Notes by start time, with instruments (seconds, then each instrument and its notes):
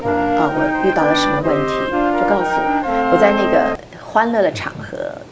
0.00 bassoon A#3, clarinet D4, oboe A#4, flute F5
0.47 bassoon D#4, clarinet D#4, flute G5
0.73 oboe C5
0.96 bassoon B3, clarinet D4, oboe D5
1.40 bassoon C4, clarinet G4, oboe C5, flute D#5
1.89 bassoon D4, clarinet F4, flute F5
2.12 oboe A#4
2.37 clarinet D#4, bassoon D#4, flute G5
2.61 clarinet D4
2.81 bassoon A3, clarinet C4, oboe C5, flute F5
3.33 flute D#5